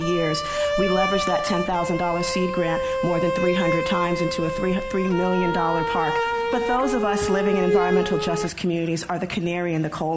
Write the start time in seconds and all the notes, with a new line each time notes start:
0.00 D5
1.74 C5
5.10 A#4
6.80 G#4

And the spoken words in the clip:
years. We leveraged that $10,000 seed grant more than 300 times into a $3 million park. But those of us living in environmental justice communities are the canary in the coal